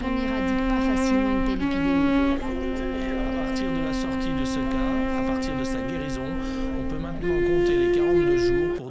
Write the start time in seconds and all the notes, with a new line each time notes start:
0.01 C4
1.59 C#4
2.40 C4
7.22 F4